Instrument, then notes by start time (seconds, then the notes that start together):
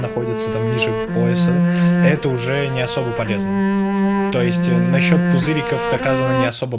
cello
0.00 A3
1.08 F3
2.16 A#3
3.26 G3
4.33 F3
5.44 A#3
5.99 C4